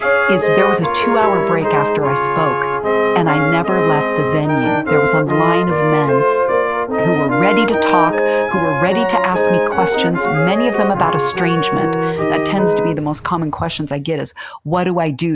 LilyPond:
<<
  \new Staff \with { instrumentName = "trumpet" } { \time 4/4 \tempo 4 = 148 f''4 dis''4 cis''2 | c''4 cis''2 dis''4 | f''4 dis''2 g''4 | f''4 dis''4 d''4 c''4 |
d''4 dis''4 f''4 g''4 | gis''2 ais''4 gis''4 | fis''4 f''4 dis''4 cis''4~ | cis''2 dis''4 b'4 | }
  \new Staff \with { instrumentName = "horn" } { \time 4/4 cis''4 c''4 ais'2 | gis'1~ | gis'2. ais'4 | c''4 a'4 ais'4 c''4~ |
c''8 ais'8 a'4 ais'2 | c''4 cis''2 c''4 | ais'4 gis'8 cis''4 c''8 gis'4 | ais'2. gis'4 | }
  \new Staff \with { instrumentName = "trombone" } { \time 4/4 gis'4. fis'8 f'4 e'4 | dis'4 f'2 c'4 | cis'4 c'2 dis'8 d'8 | c'4 f'2.~ |
f'4 dis'4 f'4 dis'4~ | dis'4 f'4 fis'8 f'8 dis'4 | cis'8 dis'8 f'16 fis'16 gis'4 fis'8 f'4 | fis'2 g'4 dis'4 | }
  \new Staff \with { instrumentName = "tuba" } { \time 4/4 cis'4 gis4 ais8 gis8 g4 | gis4 cis2 gis4 | cis'4 gis2 dis'4 | a4 f4 ais4 a4 |
ais4 c'4 d'4 dis'4 | gis4 cis'4 fis4 gis4 | ais8 c'8 cis'4 gis4 cis4 | fis4 e4 dis4 gis4 | }
>>